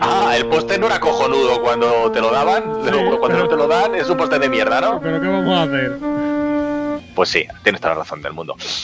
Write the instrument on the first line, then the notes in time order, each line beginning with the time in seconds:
bassoon
0.00 A#2
1.00 A#3
1.99 A3
2.98 A#3
3.98 C4
4.99 C#4
6.00 D4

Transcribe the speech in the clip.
ah, el póster no era cojonudo cuando te lo daban. cuando pero- no te lo dan es un póster de mierda, ¿no? Pero ¿qué vamos a hacer? Pues sí, tienes toda la razón del mundo.